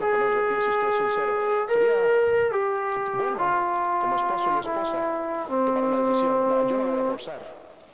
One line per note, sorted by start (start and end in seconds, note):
0.00 1.68 G#4
1.68 2.51 A#4
2.51 3.36 G4
3.38 4.65 F4
4.65 5.48 E4
5.48 7.17 C4